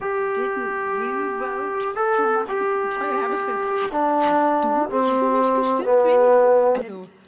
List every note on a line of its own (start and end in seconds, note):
0.00 1.95 G4
1.95 2.44 A4
2.48 3.91 G4
3.91 4.89 D4
4.89 5.83 C4
5.83 6.81 B3